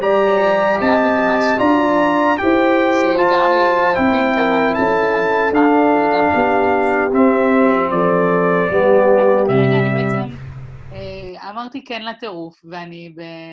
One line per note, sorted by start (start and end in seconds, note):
0.00 0.79 G3
0.00 1.58 G4
0.00 0.80 D5
0.00 0.80 A#5
0.80 1.59 C4
0.80 1.58 D#5
0.80 1.59 A5
1.58 2.38 D4
1.58 2.37 F4
1.58 2.37 D5
1.58 2.37 A#5
2.37 3.16 E4
2.37 3.16 G4
2.37 4.36 C5
2.37 3.16 G5
3.16 3.95 F4
3.16 3.94 F4
3.16 3.95 A5
3.94 4.76 C4
3.94 5.52 E4
3.94 4.74 G5
4.36 4.74 A#4
4.74 5.51 C#4
4.74 6.32 A4
4.74 5.53 A5
5.51 6.30 D4
5.51 7.10 D4
5.51 7.12 F5
6.33 7.12 B3
6.33 7.91 G4
7.12 7.90 C4
7.12 8.71 C4
7.12 7.90 E5
7.90 8.69 F3
7.90 8.71 A4
7.90 9.47 D5
8.69 9.48 G3
8.69 9.50 B3
8.69 10.29 G4
9.47 10.27 C3
9.47 10.29 G3
9.47 10.26 E5